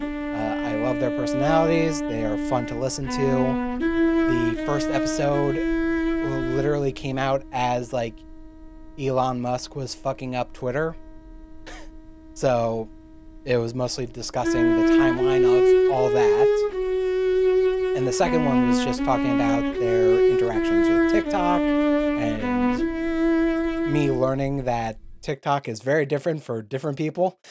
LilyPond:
\new Staff \with { instrumentName = "viola" } { \time 4/4 \tempo 4 = 79 d'1 | b4 e'4 dis'4 e'4~ | e'4 dis'2.~ | dis'1~ |
dis'2. e'4 | fis'4 gis'4 fis'2 | b4 cis'4 fis'4 e'4 | d'4. b8 e'2 | }